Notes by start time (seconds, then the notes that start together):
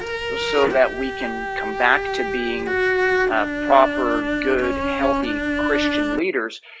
0.00 A#4
0.71 G4
2.67 F#4
3.28 D4
4.59 C#4
5.24 D4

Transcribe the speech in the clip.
so that we can come back to being uh, proper, good, healthy Christian leaders.